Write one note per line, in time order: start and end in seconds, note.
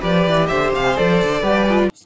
0.00 0.26 F3
0.00 0.96 G4
0.00 0.48 B4
0.00 0.47 D5
0.26 0.50 E3
0.47 0.73 D3
0.47 1.41 C5
0.47 0.70 E5
0.73 0.97 C3
0.73 0.96 F5
0.96 1.22 F3
0.96 1.43 A4
0.96 1.90 D5
1.23 1.42 D3
1.41 1.90 G3
1.41 1.67 G4
1.41 1.88 B4
1.70 1.90 F4